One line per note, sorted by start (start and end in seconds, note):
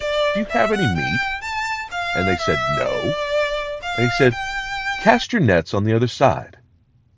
0.00 0.45 D5
0.49 0.73 E5
0.73 0.95 F#5
0.95 1.41 G5
1.41 1.89 A5
1.91 2.38 F5
2.39 2.85 E5
2.85 3.80 D5
3.81 4.29 F5
4.31 5.24 G5